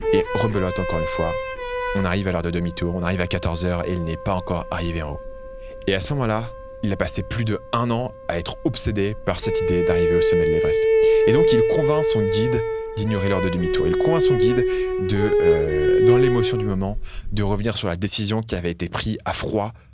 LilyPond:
\new Staff \with { instrumentName = "viola" } { \time 4/4 \tempo 4 = 115 a'8 b'8 c''2 b'4 | c''1~ | c''1~ | c''1~ |
c''2 a'2~ | a'1~ | a'4 b'4 fis'2~ | fis'4 gis'4 fis'2 | }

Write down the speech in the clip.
Et rebelote encore une fois, on arrive à l'heure de demi-tour, on arrive à 14h et il n'est pas encore arrivé en haut. Et à ce moment-là, il a passé plus de un an à être obsédé par cette idée d'arriver au sommet de l'Everest. Et donc il convainc son guide d'ignorer l'heure de demi-tour. Il convainc son guide de, euh, dans l'émotion du moment, de revenir sur la décision qui avait été prise à froid,